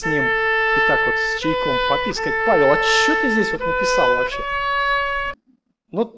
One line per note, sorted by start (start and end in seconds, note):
0.02 1.41 A4
1.41 2.13 B4
2.15 3.58 A4
3.59 4.31 B4
4.31 5.34 C#5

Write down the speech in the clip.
с ним и так вот с чайком попить, сказать, Павел, а что ты здесь вот написал вообще? Ну,